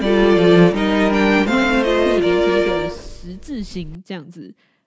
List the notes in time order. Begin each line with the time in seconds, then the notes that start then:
0.00 G3 F4 A4 D5
0.36 F3
0.72 G3 D#4 A#4 D#5
1.11 D4 G5
1.46 A3 C4 C5 F5
1.83 F4 D#5
2.21 A#3 A#4 D5